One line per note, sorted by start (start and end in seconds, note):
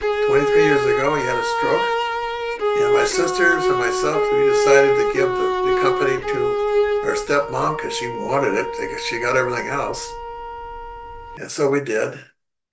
0.01 1.03 G#4
1.03 2.59 A#4
2.59 3.10 G#4
3.12 4.12 F#4
4.12 5.15 G#4
5.15 6.18 F#4
6.22 7.26 G#4
7.26 11.37 A#4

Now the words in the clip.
23 years ago. He had a stroke. And my sisters and myself, we decided to give the, the company to our stepmom because she wanted it because she got everything else. And so we did.